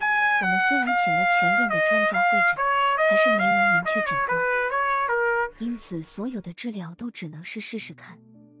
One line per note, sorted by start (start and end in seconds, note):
0.00 0.42 G#5
0.42 0.85 F#5
0.86 1.69 F5
1.69 2.12 D#5
2.13 2.55 F5
2.56 2.97 C#5
2.97 3.39 D#5
3.39 3.81 F5
3.85 4.06 D#5
4.06 4.27 C#5
4.28 4.70 B4
4.70 5.08 C#5
5.08 5.50 A#4